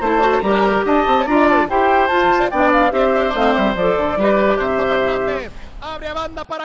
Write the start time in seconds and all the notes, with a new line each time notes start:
0.00 A3 E4 C5 A5
0.20 F#4
0.41 G3 G4 A#4 A#5
0.85 D4 D#5 A5
1.06 C4
1.26 D4 F4 D5 A#5
1.47 A5
1.69 E4 G4 C5 G5
2.07 F4 A5
2.50 B3 D4 D5 G5
2.72 F5
2.90 C4 G4 C5 E5
3.34 A3 C4 F5
3.53 G3 E5
3.75 F3 A4 D5
3.97 D3
4.16 G3 G4 B4
4.57 C3 C5 E5